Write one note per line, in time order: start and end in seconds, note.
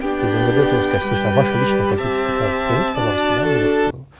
0.00 0.99 B3
0.00 0.99 D4
0.00 0.97 G4
0.00 1.96 G5
0.97 1.98 G3
0.97 2.96 G4
0.97 1.95 B4
1.96 2.95 C4
1.96 2.94 E5
1.96 3.91 A5
2.94 3.91 D4
2.94 3.91 F#4
2.94 3.43 D5
3.43 3.91 A4